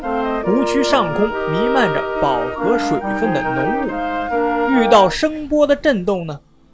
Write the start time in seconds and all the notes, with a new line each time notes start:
0.00 A3 C4 C5 F5
0.23 D#5
0.42 A#3 F4 A#4 D5
0.86 A#2
1.09 G#4
1.28 D#3 G4 D#5
2.15 D#4
2.55 A#3 D4 F5
2.79 G#3
2.99 G3 D#4 G5
3.21 F3 G#4
3.41 D#3 A#4
3.64 G4
3.87 G#3 C5 F5
4.29 A#3 D4 A#4
4.70 D#3 A#3 G5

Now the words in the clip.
湖区上空弥漫着饱和水分的浓雾，遇到声波的震动呢，